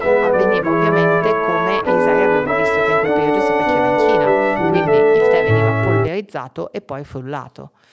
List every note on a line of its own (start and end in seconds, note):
0.00 0.33 G#3
0.00 0.63 B3
0.00 0.33 B4
0.00 0.30 E5
0.32 0.61 F#3
0.32 0.65 A4
0.32 0.62 D5
0.61 1.21 E3
0.61 1.83 E4
0.61 1.24 G#4
0.61 0.91 C#5
0.91 1.22 D5
1.21 1.82 A3
1.21 1.84 A4
1.21 1.82 C#5
1.83 2.44 B3
1.83 2.43 D4
1.83 2.45 G#4
1.83 2.46 B4
2.44 3.05 C#4
2.44 3.06 E4
2.44 3.66 A4
2.44 3.04 E5
3.04 3.35 D4
3.04 5.17 D4
3.04 4.25 F#5
3.35 3.65 C#4
3.66 3.96 B3
3.66 4.58 B4
3.96 4.24 A3
4.24 4.54 G3
4.24 4.56 E5
4.56 4.85 E3
4.56 4.84 G4
4.56 4.71 F#5
4.74 4.87 G5
4.84 5.46 A3
4.84 5.75 A4
4.84 6.08 E5
5.17 5.46 B3
5.46 6.07 A2
5.46 6.07 C#4
5.80 6.08 G4